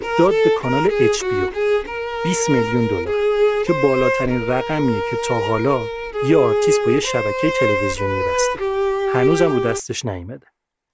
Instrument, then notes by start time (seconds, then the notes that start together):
violin
0.02 A#4
0.29 A4
0.62 A#4
0.89 G#4
1.20 F#4
1.54 G#4
1.86 A#4
3.06 G#4
3.66 C5
4.29 A#4
6.12 G#4
7.03 C5
7.96 B4
8.58 G4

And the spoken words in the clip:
داد به کانال HBO 20 میلیون دلار که بالاترین رقمیه که تا حالا یه آرتیست با یه شبکه تلویزیونی بسته. هنوزم رو دستش نیامده.